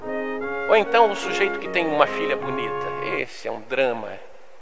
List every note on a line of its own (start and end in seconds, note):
0.00 0.41 C4
0.00 0.40 D#4
0.00 0.80 G#4
0.00 0.40 D#5
0.40 0.81 C#4
0.40 2.02 C#4
0.40 0.80 F5
0.80 1.21 A#3
0.80 1.20 A#4
0.80 1.21 F#5
1.20 1.62 G#3
1.20 1.60 F4
1.20 1.61 F5
1.61 2.02 F#3
1.61 1.99 A#4
1.61 2.40 D#5
1.99 2.40 G#3
1.99 3.19 G#4
2.06 2.40 C4
2.40 3.20 C#3
2.40 3.20 F4
2.40 3.20 C#5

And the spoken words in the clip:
Ou então o sujeito que tem uma filha bonita. Esse é um drama.